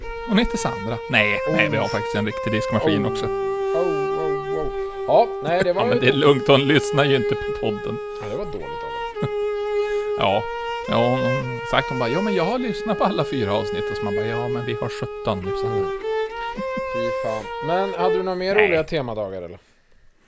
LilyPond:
\new Staff \with { instrumentName = "violin" } { \time 4/4 \tempo 4 = 105 ais'2 c''4 ais'4 | c''4 g'2.~ | g'2 gis'2~ | gis'2. ais'4 |
gis'2 ais'4 c''4 | ais'2 gis'2~ | gis'2. g'4 | a'8 ais'8 c''4. ais'4 a'8 | }